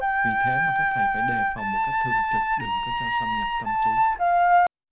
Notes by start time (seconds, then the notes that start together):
0.00 G5
1.56 A5
2.59 A#5
3.64 A5
4.18 F5